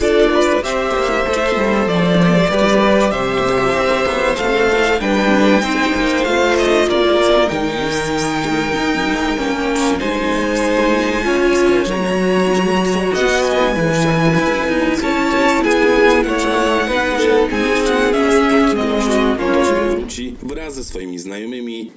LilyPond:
<<
  \new Staff \with { instrumentName = "violin" } { \time 4/4 \tempo 4 = 96 d''4 e''2 d''4~ | d''4 e''2 f''4 | g''2 f''8 dis''8 d''4 | g''1 |
gis''2. ais''4~ | ais''4 fis''8 gis''2~ gis''8 | a''4 gis''4 fis''2 | gis''8 fis''8 e''4 dis''4 cis''4 | }
  \new Staff \with { instrumentName = "violin" } { \time 4/4 a'8 b'8 c''2. | b'4 c''2. | b'4 c''2 ais'4~ | ais'1 |
c''2 cis''2~ | cis''4 dis''4 b'2 | cis''4 gis'4 cis''4 b'8 a'8 | gis'2~ gis'8 fis'8 f'4 | }
  \new Staff \with { instrumentName = "viola" } { \time 4/4 f'4 g'4 a'2 | g'2. a'4 | d'4 dis'4 f'2 | dis'2. cis'4 |
dis'2 f'4 fis'4~ | fis'2 e'2~ | e'2. dis'4~ | dis'4 cis'4 c'4 cis'8 f'8 | }
  \new Staff \with { instrumentName = "cello" } { \time 4/4 d'4 c'8 ais8 a8 g8 f4 | g4 c4 c'8 b8 a4 | g4 c'8 ais8 a4 ais4 | dis2 dis'4 ais4 |
gis2 cis'4 fis4~ | fis4 b4 e4 e'8 dis'8 | cis'4 b4 a4 b4 | c'4 cis'4 gis4 ais8 gis8 | }
>>